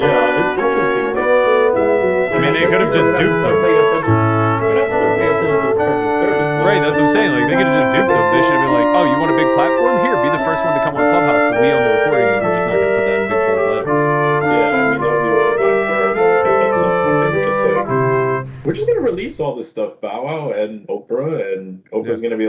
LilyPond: <<
  \new Staff \with { instrumentName = "trumpet" } { \time 4/4 \tempo 4 = 104 b'4 cis''4 d''4 e''4~ | e''4 b'4 cis''4 a'4 | e''2 fis''2 | a''4 g''4 a''4 ais''4~ |
ais''4 a''2 f''4 | g''4 f''8 e''2~ e''8 | d''4 f''4 d''4 e''4 | f''8 e''8 d''2 c''4 | }
  \new Staff \with { instrumentName = "horn" } { \time 4/4 fis'2. e'8 fis'8 | gis'8 a'8 b'8 gis'8 a'4 e'4 | a'1~ | a'8. ais'16 c''2 d''4 |
c''4. d''8 e''4 d''4~ | d''2. cis''4 | a'2 ais'4. b'16 ais'16 | c''2 b'4 g'4 | }
  \new Staff \with { instrumentName = "trombone" } { \time 4/4 d'4 cis'4 b2 | e'2. cis'4~ | cis'8 d'8 e'8 cis'8 d'2~ | d'4 e'4 f'2 |
g'4 f'4 e'4 a'4 | ais'4. a'8 ais'4 a'8 g'8 | f'4 d'8 e'8 f'4 g'4 | a'2 g'8. f'16 e'4 | }
  \new Staff \with { instrumentName = "tuba" } { \time 4/4 b4 ais4 b8 a8 gis8 fis8 | e8 fis8 gis8 e8 a4 a,4 | a8 b8 cis'8 a8 d'4 d4 | d'4 c'4 f'8 e'8 d'4 |
e'4 f'4 cis'4 d'4 | ais8 a8 g8 f8 g4 a4 | d4 d'8 c'8 ais8 a8 g4 | a8 g8 f8 d8 g4 c4 | }
>>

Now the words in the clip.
Yeah, it's interesting. Like, I mean, they could have just have duped them. Paying attention. Gonna have to start paying attention to the terms of the service. Like, Right, that's what I'm saying. Like they could have just duped them. They should have been like, "Oh, you want a big platform? Here, be the first one to come on Clubhouse, but we own the recordings, and we're just not going to put that in big bold letters." Yeah, I mean that would be really bad PR though if at some point they were just like, we're just gonna release all this stuff, Bow Wow and Oprah, and Oprah's gonna be